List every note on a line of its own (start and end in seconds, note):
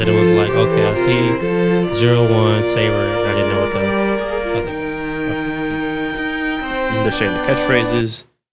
0.00 0.45 F3
0.00 0.48 F4
0.00 0.46 A4
0.00 1.82 C5
0.46 0.93 E3
0.46 0.69 G4
0.46 0.93 G4
0.69 0.93 A4
0.93 1.39 C3
0.93 1.16 F4
0.93 1.40 A#4
1.17 1.40 E4
1.40 1.86 F3
1.40 3.71 F4
1.40 1.87 A4
1.82 2.79 A#2
1.82 6.63 A#4
1.82 4.62 D5
2.81 3.24 A#3
3.24 3.71 G#3
3.71 4.19 G3
3.71 4.18 G4
4.19 4.63 A#3
4.19 4.42 G#4
4.43 4.67 F4
4.63 6.14 D#3
4.63 7.09 D#4
4.63 8.01 G5
6.15 6.60 D#4
6.60 7.07 C4
6.60 7.09 C5
7.09 8.01 B3
7.09 8.01 D4
7.09 8.01 D5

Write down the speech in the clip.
it and was like, okay, I see zero one saber, and I didn't know what the other guy was. Okay, Zio. And they're saying the catchphrases.